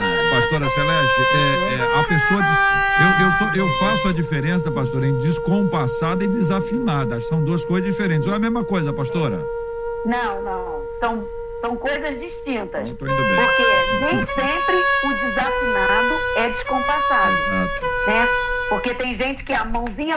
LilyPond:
\new Staff \with { instrumentName = "oboe" } { \time 4/4 \tempo 4 = 101 ais'4 c''2 ais'8 gis'8 | g'2 c''4 ais'4~ | ais'1~ | ais'1~ |
ais'1~ | ais'2 c''2 | cis''2 b'2 | cis''2 b'2 | }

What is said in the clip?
nada. pastora Celeste, é, é, a pessoa diz, eu, eu, tô- eu faço a diferença, pastora, em descompassada e desafinada. São duas coisas diferentes. Ou é a mesma coisa, pastora? Não, não. São, são coisas distintas. Tô indo bem. Porque nem sempre o desafinado é descompassado. Exato. Né? Porque tem gente que a mãozinha